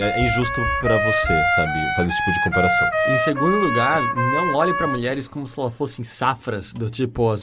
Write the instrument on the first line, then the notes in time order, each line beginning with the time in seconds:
trumpet
0.00 F5
0.41 C#5
0.84 D#5
1.25 F5
1.65 F#5
2.08 G#5
2.51 F5
2.91 D#5
3.35 C#5
4.15 C5
4.59 C#5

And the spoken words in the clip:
É, é injusto pra você, sabe? Fazer esse tipo de comparação. Em segundo lugar, não olhe pra mulheres como se elas fossem safras, do tipo, as